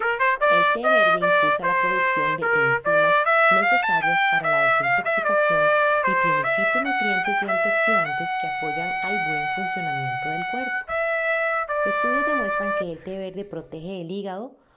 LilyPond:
\new Staff \with { instrumentName = "trumpet" } { \time 4/4 \tempo 4 = 149 ais'8 c''8 d''4 dis''4 d''4 | c''2 ais'4 d''4 | e''4 f''8 a''8 g''4 e''4 | f''8 e''8 d''2 c''4 |
e''4 fis''4 g''8 e''4. | fis''1~ | fis''2. e''4~ | e''4 d''2. | }